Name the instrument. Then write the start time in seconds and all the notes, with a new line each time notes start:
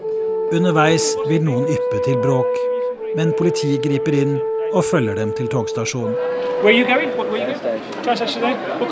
horn
0.00 A4
1.47 B4
2.97 A4
6.00 B4